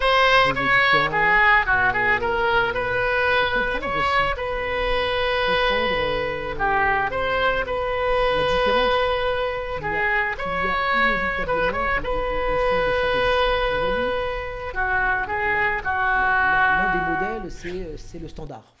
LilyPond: \new Staff \with { instrumentName = "oboe" } { \time 4/4 \tempo 4 = 110 c''4 cis''4 gis'4 fis'8 gis'8 | ais'4 b'2 cis''4 | b'1 | g'4 c''4 b'2~ |
b'2 gis'4 cis''4~ | cis''4 b'8 cis''8 b'2~ | b'2. fis'4 | gis'4 fis'2. | }